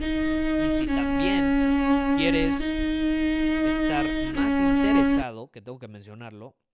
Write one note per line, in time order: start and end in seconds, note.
0.00 0.87 D#4
0.87 2.60 C#4
2.60 4.34 D#4
4.35 5.22 C#4